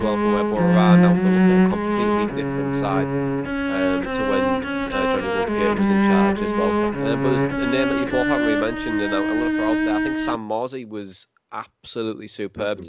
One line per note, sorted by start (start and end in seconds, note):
0.00 0.56 G#3
0.58 1.15 F3
1.15 1.70 F#3
1.70 2.28 G#3
2.29 3.45 C#3
3.45 4.03 C#4
4.04 4.62 C4
4.63 4.90 C#4
4.90 5.19 C4
5.19 5.47 A#3
5.47 5.76 G#3
5.78 6.35 G3
6.35 6.93 G#3
6.93 7.50 C#3
7.50 8.08 C#4
8.10 8.64 D4
8.64 10.35 D#4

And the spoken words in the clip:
well from where Boro are now. They look like a completely different side. Um, to when uh, Johnny Woodgate was in charge as well. Um, but there's a name that you both haven't really mentioned, and I'm, I'm going to throw out there. I think Sam Morsy was absolutely superb mm-hmm.